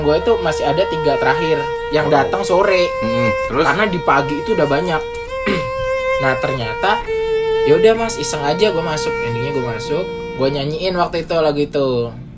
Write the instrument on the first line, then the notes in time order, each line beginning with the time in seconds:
violin
0.00 A#4
2.63 C5
3.52 A#4
5.27 C5
6.60 A#4
7.05 A4
7.95 A#4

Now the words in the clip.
gue itu masih ada tiga terakhir yang Wow. datang sore Mm-mm. Terus? karena di pagi itu udah banyak nah ternyata ya udah mas iseng aja gue masuk endingnya gue masuk gue nyanyiin waktu itu lagu itu